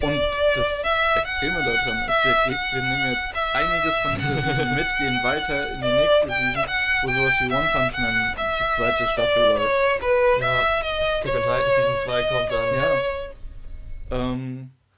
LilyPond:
\new Staff \with { instrumentName = "violin" } { \time 4/4 \tempo 4 = 144 d''2 e''4 fis''4~ | fis''4 e''4 fis''2 | e''2 fis''2~ | fis''2 d''4 g''8. e''16 |
fis''4 g''4 e''4 fis''4 | e''2 d''4 cis''4 | b'4 e''4 dis''4 cis''4~ | cis''4 dis''4 cis''2 | }